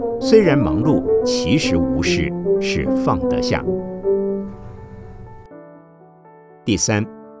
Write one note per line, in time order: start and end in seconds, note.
0.00 0.20 A#3
0.20 0.40 C4
0.43 0.61 D4
0.61 0.81 D#4
0.83 1.03 C4
1.05 1.20 A3
1.20 1.61 B3
1.62 2.02 C4
2.04 2.44 F3
2.44 2.84 G3
2.85 3.20 C4
3.20 3.61 B3
3.65 4.02 F#3
4.02 4.43 G3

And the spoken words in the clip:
虽然忙碌，其实无事，是放得下。第三，